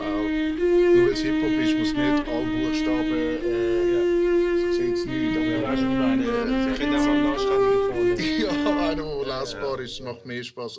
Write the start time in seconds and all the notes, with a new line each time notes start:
0.00 D#4
0.57 F4
1.11 D#4
1.95 D4
2.26 D#4
3.40 F4
5.07 D#4
5.66 C4
6.24 A#3
6.47 C4
6.80 D4
7.35 G4
7.94 F4
8.17 D#4
8.48 D4